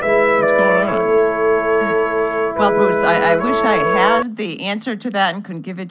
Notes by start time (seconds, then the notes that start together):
0.00 G#3 E4 B4 E5
0.42 D5
0.86 A3 A4 C#5
2.55 G#3 B4
3.39 A3 A4 C#5
3.81 B4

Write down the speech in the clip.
What's going on, Eileen? Well, Bruce, I, I wish I had the answer to that and could give it